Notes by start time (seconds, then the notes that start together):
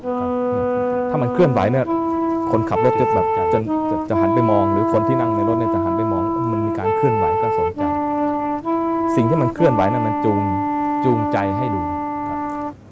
0.00 B3
1.81 E4
2.71 A4
3.62 D#4
4.07 E4
6.80 A4
7.73 D4
8.61 E4
9.53 D4